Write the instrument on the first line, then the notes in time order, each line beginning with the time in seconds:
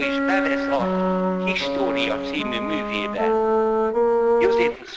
bassoon
0.00 C#4
0.78 F#3
1.58 C#3
2.38 G#3
3.17 A3
3.93 A#3